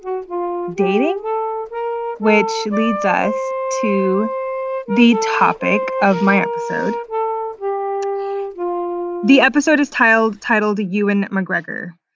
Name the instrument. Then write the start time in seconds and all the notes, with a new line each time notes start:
saxophone
0.00 F#4
0.25 F4
0.74 G4
1.20 A4
1.69 A#4
2.20 A4
2.70 D5
3.19 C5
4.85 A#4
5.08 A4
5.59 C5
6.09 A#4
7.07 A4
7.57 G4
8.53 F4